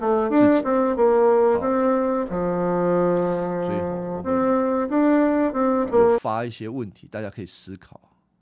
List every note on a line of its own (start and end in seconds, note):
0.00 0.30 A3
0.30 0.62 D4
0.63 0.96 C4
0.96 1.60 A#3
1.60 2.25 C4
2.29 4.23 F3
4.23 4.88 C4
4.89 5.53 D4
5.53 5.85 C4
5.91 6.18 A#3